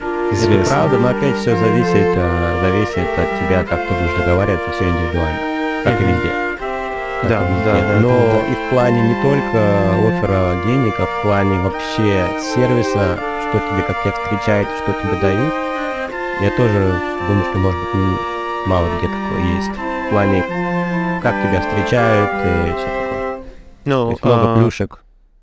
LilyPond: <<
  \new Staff \with { instrumentName = "trumpet" } { \time 4/4 \tempo 4 = 82 ais'2 c''4 d''4 | e''4 f''4 d''4 g''4 | f''4 e''4 f''4 g''4 | a''2 f''2 |
g''2 f''2 | g''2 a''2 | ais''2. a''8 g''8 | a''4 g''4 f''4 e''4 | }
  \new Staff \with { instrumentName = "viola" } { \time 4/4 f'4 g'8 ais'4 a'8 ais'4~ | ais'4 c''4 ais'2~ | ais'4 c''2.~ | c''2 d''2 |
dis''4 c''4 d''2 | dis''2 c''4 d''4~ | d''2. c''4~ | c''4 b'8 c''8 d''8 b'8 c''4 | }
  \new Staff \with { instrumentName = "saxophone" } { \time 4/4 d'2 f'2 | g'4 f'2 dis'4 | f'4 g'4 c'4 e'4 | f'2. ais'4~ |
ais'4 a'8 g'8 a'4 ais'4~ | ais'8 a'16 g'16 c''4 f'2~ | f'2. e'4 | f'8 e'8 d'4 g'2 | }
  \new Staff \with { instrumentName = "cello" } { \time 4/4 ais8 a8 g4 f4 ais4 | a8 g8 a4 ais4 dis'4 | d'4 c'8 ais8 a4 ais8 a8 | g4 f4 ais2 |
dis'2 d'4 ais4 | dis'4. d'16 c'16 f'8 dis'8 d'8 c'8 | ais4. a8 g4 c'4 | f4 g8 a8 b8 g8 c'4 | }
>>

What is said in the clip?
известно. Это правда, но опять все зависит, зависит от тебя, как ты будешь договариваться, все индивидуально, как и Мгм. везде. Как Да, везде. да, да, но да, да. и в плане не только оффера денег, а в плане вообще сервиса, что тебе, как тебя встречают, что тебе дают, я тоже думаю, что, может быть, мало где такое есть. В плане, как тебя встречают и все такое. Ну, есть много а, плюшек.